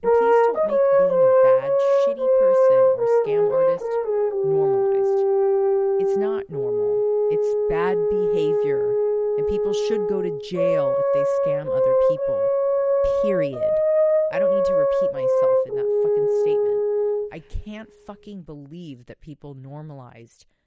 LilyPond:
\new Staff \with { instrumentName = "horn" } { \time 4/4 \tempo 4 = 111 ais'4 dis''16 cis''8. c''4 cis''4 | c''4. ais'8 gis'8 c''8 ais'8 gis'8 | g'1 | gis'1~ |
gis'2.~ gis'8 cis''8~ | cis''4. c''4 cis''4.~ | cis''4 dis''4. cis''4. | c''4 gis'2. | }